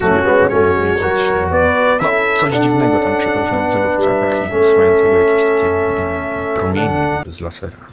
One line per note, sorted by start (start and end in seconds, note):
0.00 0.25 F#3
0.00 0.24 A3
0.00 0.50 C#4
0.00 0.48 F#4
0.24 0.50 G#3
0.24 0.48 B3
0.48 0.74 A3
0.48 0.98 C#4
0.48 1.00 F#4
0.48 1.48 C#5
0.74 0.99 G#3
1.00 1.50 F#3
1.00 1.99 F#4
1.00 1.50 A#4
1.50 2.00 B3
1.50 2.00 B4
1.50 1.99 D5
1.99 2.50 C#4
1.99 2.49 E4
1.99 3.50 A4
1.99 2.49 E5
2.51 2.98 D4
2.51 4.50 D4
2.51 4.01 F#5
2.98 3.48 C#4
3.51 3.97 B3
3.51 4.49 B4
3.97 4.47 G3
3.97 6.75 E5
4.49 6.72 A3
4.49 6.75 C#4
4.49 7.23 A4
6.72 7.22 D3
6.72 7.23 D4
6.72 7.23 F#5